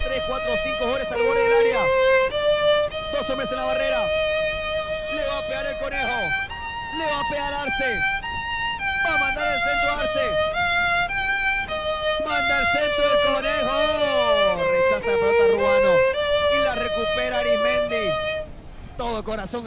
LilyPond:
\new Staff \with { instrumentName = "violin" } { \time 4/4 \tempo 4 = 104 dis''2 ais'4 c''4 | d''4 dis''2.~ | dis''2~ dis''16 g''4 ais''8.~ | ais''4~ ais''16 g''4 ais''4 g''8.~ |
g''16 f''4 dis''4 f''4 g''8.~ | g''16 dis''4 f''4 d''4 dis''8.~ | dis''16 d''4 c''8. ais'4 c''4 | d''4 dis''4 d''4 dis''4 | }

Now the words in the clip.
tres, cuatro, cinco jugadores al borde del área. Dos hombres en la barrera. Le va a pegar el conejo. Le va a pegar Arce. Va a mandar el centro Arce. Manda el centro del conejo. Rechaza la pelota Ruano. Y la recupera Arismendi. Todo corazón